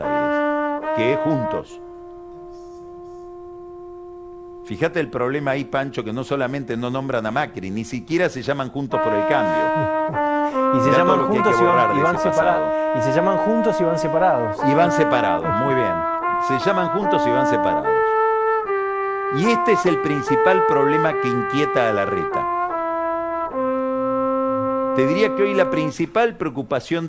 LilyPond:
\new Staff \with { instrumentName = "trombone" } { \time 4/4 \tempo 4 = 74 d'4 dis'4 f'2~ | f'1~ | f'2. dis'4~ | dis'8 d'8 c'4 f'4 dis'4~ |
dis'2 d'4 e'4 | f'8 e'8 d'4 a'4 g'4 | f'8 g'8 a'4 g'4. f'8 | e'4 c'2. | }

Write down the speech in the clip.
Aires, que es Juntos. Fíjate el problema ahí, Pancho, que no solamente no nombran a Macri, ni siquiera se llaman Juntos por el Cambio. y se llaman juntos y van, y van separados. Y se llaman juntos y van separados. Y van separados, muy bien. Se llaman juntos y van separados. Y este es el principal problema que inquieta a la reta. Te diría que hoy la principal preocupación